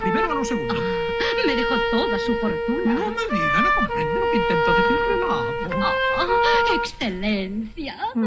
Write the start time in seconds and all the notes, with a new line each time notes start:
0.00 A4
0.28 A#4
3.28 D5
3.88 A#4
5.69 C5
6.27 A#4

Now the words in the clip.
primero a lo segundo. Me dejó toda su fortuna. No me diga, no comprende lo que intento decirle, la amo. Ah, excelencia.